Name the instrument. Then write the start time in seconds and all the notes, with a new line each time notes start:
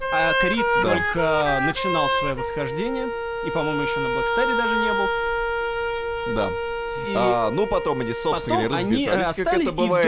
oboe
0.00 C5
0.56 A#4
0.87 G#4
1.16 A#4
1.44 G4
1.75 C5
2.36 A#4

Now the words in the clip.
а Крид да. только начинал свое восхождение, и, по-моему, еще на Блэкстаре даже не был. Да. И а, ну, потом они, собственно потом говоря, разбежались, они расстались, как это бывает.